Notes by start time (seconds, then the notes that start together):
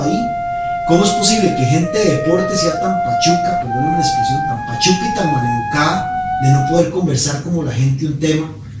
0.00 F5
1.82 D#5
2.72 F5
3.64 G5
4.54 G#5
5.89 F#5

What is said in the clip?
ahí. ¿Cómo es posible que gente de deporte sea tan pachuca, perdónenme la expresión, tan pachuca y tan maleducada, de no poder conversar como la gente un tema,